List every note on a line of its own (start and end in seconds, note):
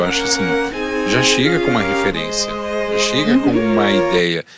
0.00 0.71 A#3
0.00 0.71 C#4
0.00 0.70 A#4
0.00 0.72 F#5
0.71 1.41 C4
0.71 1.41 D#4
0.71 1.76 G#4
0.71 1.42 G#5
1.42 2.11 C#4
1.42 1.77 F4
1.42 2.12 F5
1.76 2.12 G4
1.76 2.11 A#4
2.11 3.51 G#3
2.11 3.52 G#4
2.11 3.51 C5
2.11 3.53 D#5
3.51 4.21 A#3
3.51 4.21 F4
3.51 4.21 A#4
3.51 4.21 C#5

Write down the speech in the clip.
Eu acho assim, já chega com uma referência Já chega uhum. com uma ideia.